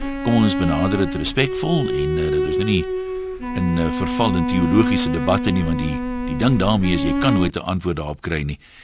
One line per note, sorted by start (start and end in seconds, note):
0.00 1.35 C#4
1.37 3.39 F#4
3.39 6.80 B3
6.82 7.50 C#4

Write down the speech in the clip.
kom ons benader dit respekvol en uh, dat ons nou nie in uh, verval in teologiese debatte nie want die die ding daarmee is jy kan nooit 'n antwoord daarop kry nie.